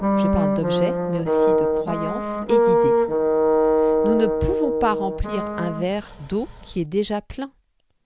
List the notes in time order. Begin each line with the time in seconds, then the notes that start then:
0.00 G3
0.61 F3
1.24 D#3
1.85 G#3
2.47 A#3
3.07 D#3
5.23 G#3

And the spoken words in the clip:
je parle d'objets, mais aussi de croyances et d'idées. Nous ne pouvons pas remplir un verre d'eau qui est déjà plein.